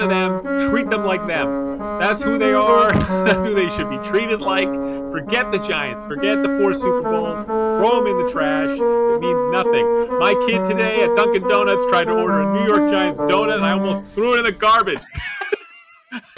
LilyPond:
\new Staff \with { instrumentName = "bassoon" } { \time 4/4 \tempo 4 = 137 fis4 cis'4 gis4 cis4 | gis4 cis'8 c'8 ais8 gis8 fis4 | gis2 cis2 | gis2 cis'4. b8 |
a8 gis8 a4 b4 cis'4 | ais4 b4 ais4 b4 | fis4 ais4 b4. a8 | g4 d'4 d4 g4 | }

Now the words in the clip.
of them. Treat them like them. That's who they are. That's who they should be treated like. Forget the Giants. Forget the four Super Bowls. Throw them in the trash. It means nothing. My kid today at Dunkin' Donuts tried to order a New York Giants donut, and I almost threw it in the garbage.